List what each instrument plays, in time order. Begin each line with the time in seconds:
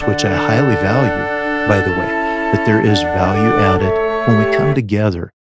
0.00 cello D3, horn D4, oboe A4, flute F#5
0.94 cello D4
1.88 cello C#4, horn E4, flute A5
2.84 cello D4, horn D4, flute F#5
3.30 horn A4, oboe D5
3.79 cello A3, oboe C#5, flute E5
4.28 horn G4